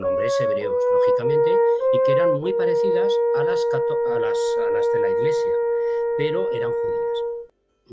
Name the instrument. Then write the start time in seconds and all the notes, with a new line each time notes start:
horn
0.00 C#5
0.61 B4
1.21 A#4
1.79 C5
2.42 A#4